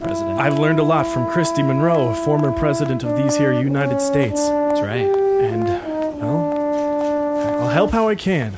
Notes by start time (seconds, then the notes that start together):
0.01 E4
3.03 D4
3.68 C#4
4.27 D4
4.90 G4
5.50 F4
5.83 D#4
6.12 D4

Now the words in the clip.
President. I've learned a lot from Christy Monroe, former president of these here United States. That's right. And, well, I'll help how I can.